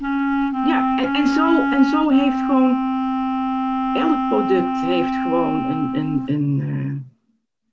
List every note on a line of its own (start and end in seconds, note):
0.00 0.52 C#4
0.52 1.01 C4
1.01 2.07 C#4
2.07 6.28 C4